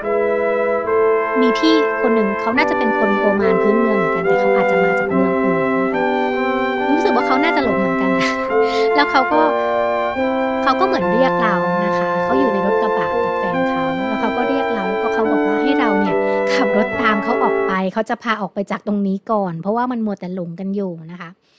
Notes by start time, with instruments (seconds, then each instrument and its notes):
0.00 tuba G#3, trombone E4, horn B4, trumpet E5
0.83 tuba A3, horn A4, trumpet C5
2.53 tuba B3, trombone D4, horn G4, trumpet D5
3.38 tuba A3, trombone C4, trumpet E5
4.23 tuba G3, trombone B3, trumpet F5
5.09 tuba C4, trombone C4, trumpet E5
5.90 tuba B3, trombone D4, trumpet G5
6.34 trombone C4
6.78 trombone D4
7.20 trumpet F5
7.60 tuba C4, trombone C4, trumpet E5
8.47 tuba A3, horn A4, trumpet F5
8.89 trombone F4
9.29 tuba A#3, horn D5, trumpet G5
10.14 tuba C4, trombone E4, horn C5
11.00 tuba F3, trombone F4, trumpet A5
12.30 tuba G3
12.65 tuba A3
13.11 tuba A#3
13.52 tuba C4, trumpet G5
13.97 trombone E4
14.18 horn A#4
14.39 tuba C#4
14.81 horn A4
15.23 tuba D4, trumpet F#5
15.65 trombone D4
16.05 tuba G3, horn B4, trumpet E5
16.47 trombone C#4
16.70 trombone B3
16.90 tuba A3, trombone C#4, horn A4
17.31 horn G4